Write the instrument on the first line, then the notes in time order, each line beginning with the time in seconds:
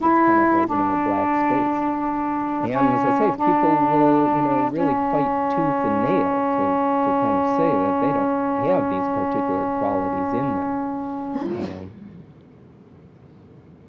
saxophone
0.01 E4
0.66 D4
2.70 C#4
3.36 D4
4.72 C#4